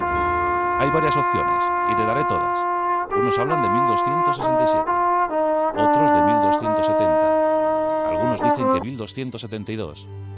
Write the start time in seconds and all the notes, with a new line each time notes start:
0.00 F4
3.11 G4
3.49 F4
4.42 D#4
4.86 F4
5.29 D#4
5.74 D4
6.62 D#4
8.40 D4
8.58 C4